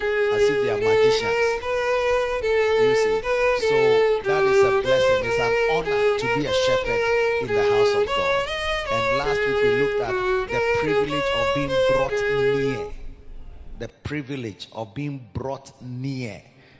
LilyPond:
\new Staff \with { instrumentName = "violin" } { \time 4/4 \tempo 4 = 149 gis'2 a'4 ais'4 | b'2 a'2 | b'4 a'4. g'4. | c''4 ais'4. gis'4 ais'8 |
c''4 ais'4. gis'4. | cis''4 dis''4 cis''4 gis'4~ | gis'4 fis'4 ais'4 gis'8 cis''8~ | cis''4 c''4 gis'2 | }